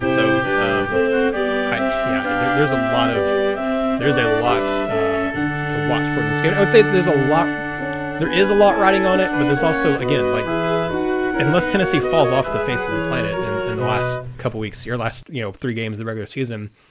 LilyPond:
<<
  \new Staff \with { instrumentName = "clarinet" } { \time 4/4 \tempo 4 = 135 c''4 b'4 c''4 d''4 | e''4 f''4 e''4 d''4 | e''4 d''4 e''2 | fis''1~ |
fis''2~ fis''8 gis''4.~ | gis''8 fis''2 dis''4 e''8~ | e''8 fis''2~ fis''8 dis''4 | e''8 fis''8 cis''2 dis''4 | }
  \new Staff \with { instrumentName = "oboe" } { \time 4/4 g'2~ g'8 fis'8 g'4~ | g'1~ | g'4 fis'4 b'4 a'4~ | a'1~ |
a'2~ a'8 b'4 a'8~ | a'4 b'8 cis''4 b'4.~ | b'4. ais'8 b'8 cis''8 dis''8 cis''8 | b'2 ais'4 b'4 | }
  \new Staff \with { instrumentName = "viola" } { \time 4/4 e'4 d'4 c'4 b4 | c'4 d'4 c'4 g4 | c'4 d'2 cis'4 | d'1~ |
d'2.~ d'8 e'8~ | e'8 d'4 cis'4 fis'4 gis'8~ | gis'8 fis'4 e'8 dis'8 fis'4. | gis'2 fis'2 | }
  \new Staff \with { instrumentName = "tuba" } { \time 4/4 c4 g4 a4 g4 | c'4 b4 c'4 b4 | c'4 b8 a8 g4 a4 | d1~ |
d8 d'4 cis'4 b4 cis'8~ | cis'8 d'4 ais4 b4 e8~ | e8 dis'4 cis'8 b8 ais8 b8 ais8 | gis8 fis8 e4 fis4 b,4 | }
>>